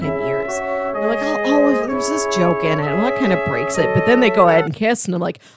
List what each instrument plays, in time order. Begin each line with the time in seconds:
0.00 tuba C#4, trombone E4, horn G#4, trumpet E5
0.47 trombone F#4, horn C#5
0.94 tuba G#3, trombone G#4, trumpet D#5
1.42 horn C5
1.85 tuba C#4, trombone E4, horn G#4, trumpet C#5
2.81 trombone G#4, horn C#5, trumpet E5
3.74 tuba F#3, trombone A4, trumpet D#5
4.21 trumpet E5
4.47 trumpet F#5